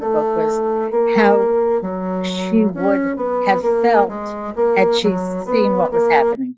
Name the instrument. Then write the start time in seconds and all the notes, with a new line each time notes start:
bassoon
0.00 A3
0.90 A#3
1.81 F#3
2.74 C#4
3.16 B3
3.62 A#3
4.08 G#3
4.55 A#3
5.02 F#3
5.45 B3
5.91 A#3